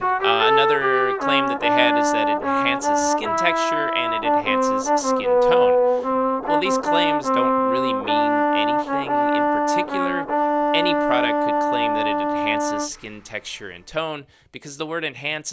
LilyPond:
\new Staff \with { instrumentName = "trombone" } { \time 4/4 \tempo 4 = 149 fis'8 g'8 a'4 g'4 cis'4 | d'2 cis'4 d'4 | e'2~ e'8 d'8 c'4 | d'8 c'8 b2 c'4 |
d'8 c'8 d'4 c'2 | d'2 cis'8 d'4.~ | d'8 cis'4 d'2~ d'8~ | d'1 | }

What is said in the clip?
Uh, another claim that they had is that it enhances skin texture and it enhances skin tone. Well, these claims don't really mean anything in particular any product could claim that it enhances skin texture and tone because the word enhance